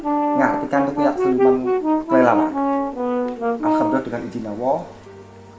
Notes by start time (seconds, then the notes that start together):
0.00 D4
0.69 C#4
0.93 D4
1.15 F#4
1.34 G4
1.61 F#4
1.80 D#4
2.05 E4
2.29 D#4
2.50 C#4
2.92 B3
3.37 A#3
3.60 D#4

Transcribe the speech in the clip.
ngartikan tuh kayak siluman kelelawar. Alhamdulillah dengan izin Allah